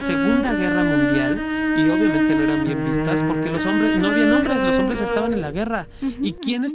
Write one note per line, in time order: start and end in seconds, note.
0.00 0.44 C#4
0.48 1.36 D4
1.36 2.66 D#4
2.66 3.55 D#3
3.56 4.00 D#4
4.00 4.45 D4
4.46 4.90 C4
4.93 5.38 A#3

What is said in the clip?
Segunda Guerra Mundial y obviamente no eran bien vistas porque los hombres, no habían hombres, los hombres estaban en la guerra. ¿Y quiénes